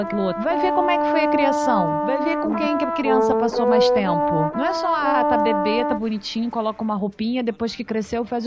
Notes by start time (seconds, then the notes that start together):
0.00 E4
0.49 D4
2.52 E4
3.02 A3
3.54 B3
4.03 D4
4.52 E4
5.01 D4